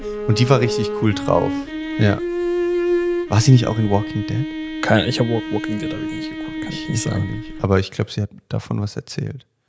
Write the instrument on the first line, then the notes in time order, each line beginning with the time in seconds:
viola
0.00 G#3
1.10 C#4
1.67 D#4
2.18 F4
3.27 D#4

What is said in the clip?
Und die war richtig cool drauf. Ja. War sie nicht auch in Walking Dead? Kein, ich habe Walk, Walking Dead habe ich nicht geguckt, kann ich nicht auch sagen. nicht. Aber ich glaube, sie hat davon was erzählt.